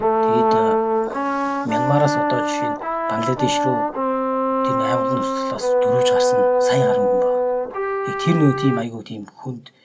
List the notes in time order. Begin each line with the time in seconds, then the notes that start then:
0.00 A3
1.13 C#4
1.68 D4
2.82 E4
3.36 D4
3.94 C4
5.59 B3
7.74 G4